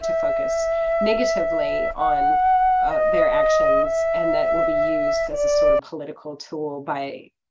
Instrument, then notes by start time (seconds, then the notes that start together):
flute
0.00 E5
1.94 F#5
2.90 D#5
3.83 E5
5.31 D5